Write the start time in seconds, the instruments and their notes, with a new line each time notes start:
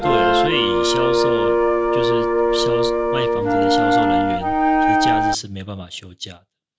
0.00 bassoon A3, clarinet F4, oboe C5, flute F5
0.48 bassoon A#3, oboe A#4, flute D5
3.41 clarinet D4, flute F5
4.39 clarinet D#4, bassoon D#4, flute G5